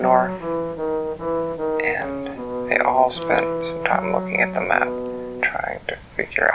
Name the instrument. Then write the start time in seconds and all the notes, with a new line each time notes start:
bassoon
0.00 F#3
0.39 E3
0.75 D#3
1.18 E3
1.56 D#3
1.97 C#3
2.34 B2
3.14 E3
3.90 F#3
4.68 B2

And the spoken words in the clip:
north. And they all spent some time looking at the map, trying to figure